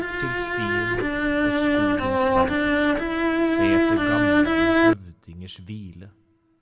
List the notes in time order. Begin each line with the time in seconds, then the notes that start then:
0.00 F4
1.01 D4
1.99 C4
2.48 D4
2.98 E4
3.97 D4
4.45 E4